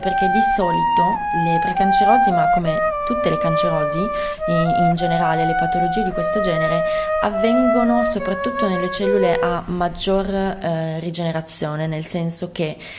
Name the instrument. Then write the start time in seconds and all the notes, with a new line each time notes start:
flute
0.00 G5
0.59 A#5
1.15 G#5
1.74 G5
2.30 F5
2.63 D#5
2.90 D5
4.38 D#5
4.65 F5
4.96 F#5
6.11 D#5
7.30 E5
7.85 D#5
8.18 C#5
9.01 B4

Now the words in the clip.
Perché di solito le precancerosi, ma come tutte le cancerosi, in, in, generale le patologie di questo genere, avvengono soprattutto nelle cellule a maggior eh, rigenerazione, nel senso che